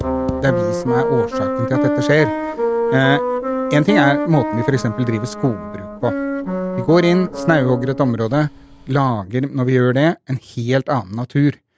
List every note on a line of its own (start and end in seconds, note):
0.00 0.43 C3
0.46 0.85 F3
0.85 1.28 A#3
1.30 1.71 C4
1.71 2.14 D4
2.18 2.56 D#4
2.56 2.99 A#3
3.01 3.41 B3
3.41 3.84 C4
3.87 4.30 D4
4.30 4.72 D#4
4.72 6.00 G#3
6.00 6.43 C#4
6.45 6.86 F#3
6.86 7.29 G#3
7.31 8.17 C#3